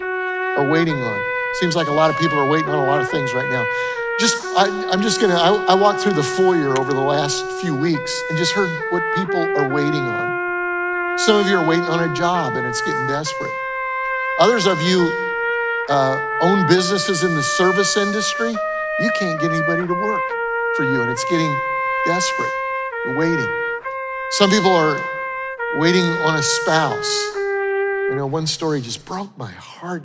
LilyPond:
\new Staff \with { instrumentName = "trumpet" } { \time 4/4 \tempo 4 = 68 fis'4 b'4 cis''4 fis'8 b'8~ | b'8 ais'8 fis'2.~ | fis'4 b'4 a'8 g'8 f'4~ | f'2 a'4 c''4~ |
c''4 ais'4 a'4 d''4~ | d''4 dis''4 d''8 c''8 ais'4 | c''2 ais'4 c''4~ | c''4 ais'4. gis'8 g'4 | }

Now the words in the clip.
are waiting on. Seems like a lot of people are waiting on a lot of things right now just I, am just gonna I, I walked through the foyer over the last few weeks and just heard what people are waiting on some of you are waiting on a job and it's getting desperate others of you uh, own businesses in the service industry you can't get anybody to work for you and it's getting desperate. You're waiting. Some people are waiting on a spouse. I know one story just broke my heart.